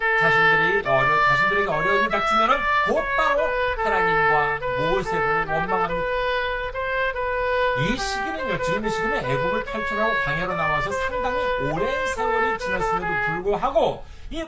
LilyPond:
\new Staff \with { instrumentName = "oboe" } { \time 4/4 \tempo 4 = 143 a'2 d''2 | cis''4 e''4 d''4 cis''4 | b'4 a'2 b'4 | a'4 g'8 a'8 b'2 |
c''4 b'2 g'4 | c''8 b'8 a'4 b'4 cis''4~ | cis''4 d''4 c''8 b'4. | c''4 a'4 b'8 a'8 gis'4 | }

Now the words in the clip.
자신들이 어려, 자신들에게 어려움이 닥치면은 곧바로 하나님과 모세를 원망합니다. 이 시기는요, 지금 이 시기는 애굽을 탈출하고 광야로 나와서 상당히 오랜 세월이 지났음에도 불구하고 이